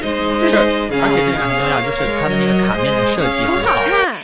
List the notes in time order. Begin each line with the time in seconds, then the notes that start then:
0.00 G#3 D#4 C5 D#5
0.89 C#3 C#4 G#4 F5
1.36 C#4 G#4 C#5
1.61 C4
1.80 A#3 A#4
2.04 G#3
2.27 F#3 D#5
2.73 G#3 G#4 C5
3.16 C#4 C#5 F5
3.64 A#3 A#4 G5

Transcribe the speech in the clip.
嗯就是是而且这里面很重要，就是它的那个卡面的设计很好。看。